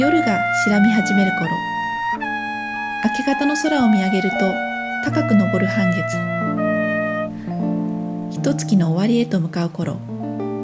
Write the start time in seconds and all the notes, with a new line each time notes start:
0.00 F5
0.73 F#5
1.44 A#5
2.20 G#5
3.64 F#5
5.12 E5
6.57 D#5